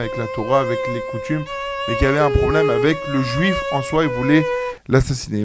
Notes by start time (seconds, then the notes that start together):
0.01 C5
1.46 C#5
2.18 G#4
2.88 C#5
4.01 B4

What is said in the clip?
avec la Torah, avec les coutumes, mais qui avait un problème avec le juif en soi, il voulait l'assassiner.